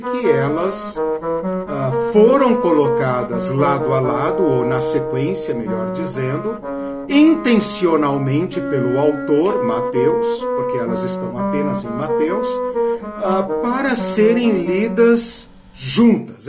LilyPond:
\new Staff \with { instrumentName = "bassoon" } { \time 4/4 \tempo 4 = 127 b8 ais8 gis4 dis8 e8 fis8 gis8 | ais8 fis8 b4 ais8 gis8 fis8 f8 | dis8 d8 dis2. | fis4 gis4 cis4 gis4~ |
gis2 cis'2 | b4 ais4 b4 fis4 | g4 gis8 ais8 b4 ais8 gis8 | g8 dis8 gis8 fis8 f8 cis8 fis4 | }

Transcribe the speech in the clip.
que elas ah, foram colocadas lado a lado, ou na sequência, melhor dizendo, intencionalmente pelo autor, Mateus, porque elas estão apenas em Mateus, ah, para serem lidas juntas.